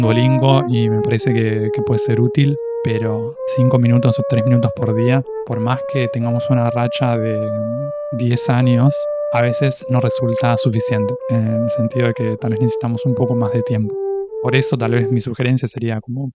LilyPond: \new Staff \with { instrumentName = "horn" } { \time 4/4 \tempo 4 = 126 dis'4 f'8 gis'4 g'8 gis'4~ | gis'4 ais'2 c''4 | cis''2 b'4 a'8 b'8 | cis''4 d''2.~ |
d''4. ais'8 c''8 d''4.~ | d''8 c''2 b'4 c''8 | d''4 c''8 b'8 a'4 b'4~ | b'4 g'4 a'4 g'4 | }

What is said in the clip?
Duolingo y me parece que, que puede ser útil, pero cinco minutos o tres minutos por día, por más que tengamos una racha de 10 años, a veces no resulta suficiente, en el sentido de que tal vez necesitamos un poco más de tiempo. Por eso tal vez mi sugerencia sería como